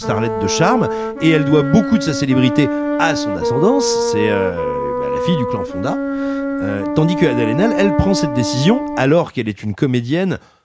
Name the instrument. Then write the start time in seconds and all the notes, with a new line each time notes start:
bassoon
0.01 A3
1.14 C#4
2.28 D4
3.39 A#3
4.54 B3
5.67 C#4
6.78 D4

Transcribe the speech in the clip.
starlette de charme, et elle doit beaucoup de sa célébrité à son ascendance, c'est euh, bah, la fille du clan Fonda. Tandis que Adèle Haenel, elle prend cette décision alors qu'elle est une comédienne